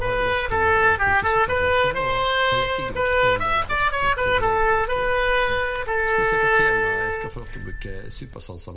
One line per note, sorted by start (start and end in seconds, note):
0.00 0.49 B4
0.50 0.98 A4
0.98 1.23 G4
1.23 1.47 A4
1.48 1.94 B4
1.94 2.91 C5
2.95 3.39 B4
3.39 3.63 E5
3.69 3.91 D5
3.91 4.16 C#5
4.16 4.41 B4
4.41 4.88 A4
4.88 5.85 B4
5.86 7.33 A4